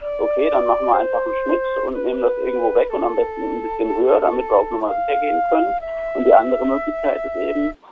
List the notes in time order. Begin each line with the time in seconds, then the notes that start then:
0.00 D5
0.92 C5
1.93 B4
2.89 A4
4.84 F5
5.80 E5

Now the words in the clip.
okay, dann machen wir einfach einen Schnitt und nehmen das irgendwo weg und am besten ein bisschen höher, damit wir auch nochmal sicher gehen können. Und die andere Möglichkeit ist eben,